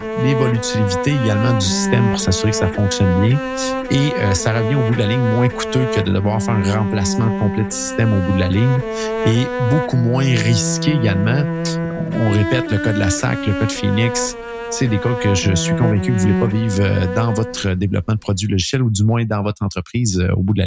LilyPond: \new Staff \with { instrumentName = "cello" } { \time 4/4 \tempo 4 = 109 a4 b4 c'4 g4 | a4 b4 c'4 b4 | a4 b4 a4 g4~ | g2 c'4. b8 |
a4 b4 e2~ | e2 e'4 d'4 | cis'4 b4 ais4 b4 | e4 fis4 b2 | }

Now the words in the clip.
l'évolutivité également du système pour s'assurer que ça fonctionne bien. Et euh, ça revient au bout de la ligne moins coûteux que de devoir faire un remplacement de complet de système au bout de la ligne et beaucoup moins risqué également. On répète le cas de la SAC, le cas de Phoenix. C'est des cas que je suis convaincu que vous voulez pas vivre euh, dans votre développement de produits logiciels ou du moins dans votre entreprise euh, au bout de la